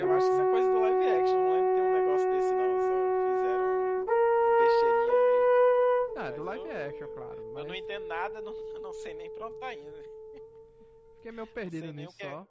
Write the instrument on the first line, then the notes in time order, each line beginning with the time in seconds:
horn
0.01 F#4
4.07 A#4
5.08 B4
6.08 A4